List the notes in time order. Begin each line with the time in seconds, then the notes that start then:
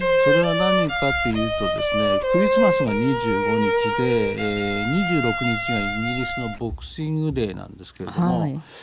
0.00 C5
0.43 D5
0.88 F5
1.35 D#5
1.78 D5
2.22 C5
2.85 A#4
4.37 F5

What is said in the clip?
それは何かというとですねクリスマスが25日で、えー26日がイギリスのボクシングデーなんですけれども、はい